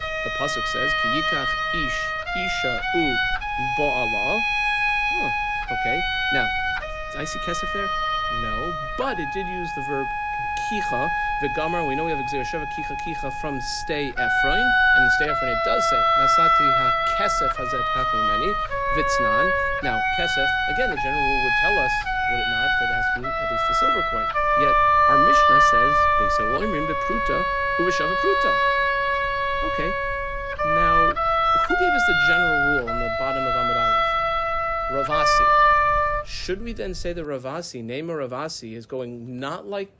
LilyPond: \new Staff \with { instrumentName = "oboe" } { \time 4/4 \tempo 4 = 53 dis''2 f''8 fis''8 gis''4~ | gis''4 fis''4 dis''2 | gis''1~ | gis''8 fis''4 e''2 dis''8~ |
dis''8 cis''4 fis''4 gis''4 fis''8~ | fis''8 e''4 d''2 cis''8~ | cis''2. d''8 e''8 | f''4 e''2 d''4 | }